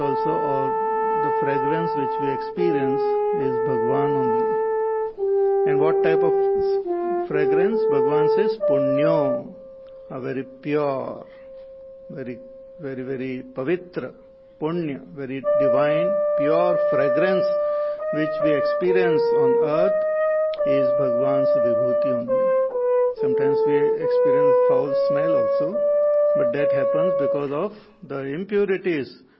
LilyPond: \new Staff \with { instrumentName = "horn" } { \time 4/4 \tempo 4 = 70 a'2. gis'4 | a'2 g'2 | f'8 g'8 a'4 d''4 c''4~ | c''1~ |
c''2 d''2~ | d''4 dis''8 d''8 ais'4 dis''4 | d''2 c''8 b'8 a'4 | b'4 cis''4 d''4 cis''4 | }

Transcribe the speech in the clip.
also और the fragrance which we experience is Bhagwan only and what type of fragrance? Bhagwan says punyo, a very pure, very, very, very pavitra, punya, very divine, pure fragrance which we experience on earth is Bhagwan's vibhuti only. Sometimes we experience foul smell also, but that happens because of the impurities